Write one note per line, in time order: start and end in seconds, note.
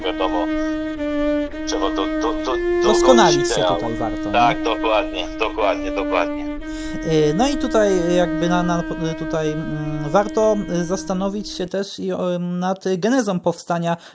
0.00 0.97 D#4
0.97 1.48 D4
1.52 2.50 D#4
2.50 3.51 F4
3.55 5.58 D#4
5.59 6.59 D4
6.59 11.67 D#4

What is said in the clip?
wiadomo, trzeba do, do, do, doskonalić się tutaj warto. Tak, nie? dokładnie, dokładnie, dokładnie. E, no i tutaj jakby na, na, tutaj mm, warto zastanowić się też i nad genezą powstania